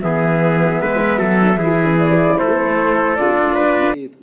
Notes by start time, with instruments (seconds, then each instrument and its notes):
0.00 cello E3, saxophone B3, trumpet G#4, flute E5
0.81 cello G#3, trumpet B4
1.18 cello F#3, trumpet A4
1.56 cello E3, saxophone E4, trumpet G#4
1.98 flute D5
2.37 cello A3, trumpet A4, flute C5
3.15 cello D4, saxophone F4, flute D5
3.54 trumpet B4